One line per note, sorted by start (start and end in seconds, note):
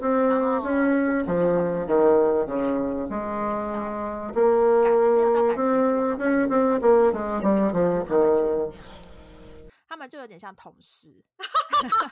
0.00 0.62 C4
0.62 1.24 C#4
1.26 1.87 F3
1.87 2.46 D#3
2.46 3.08 C#3
3.09 4.33 G#3
4.34 5.55 A#3
5.55 6.17 C4
6.17 6.48 C#4
6.49 6.80 C4
6.81 7.12 A#3
7.12 7.42 G#3
7.42 7.72 G3
7.72 8.03 F3
8.08 8.70 D#3